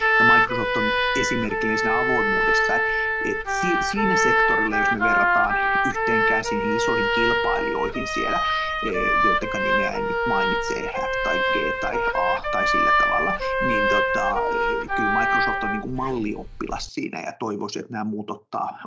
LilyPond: \new Staff \with { instrumentName = "oboe" } { \time 4/4 \tempo 4 = 121 a'4 b'2 a'4~ | a'2. g'4 | a'4. g'8 f'4 g'4 | a'4 ais'2. |
dis''2 d''4 c''4 | ais'2 c''2 | ais'8 c''8 d''2 c''4~ | c''4 ais'4 g'2 | }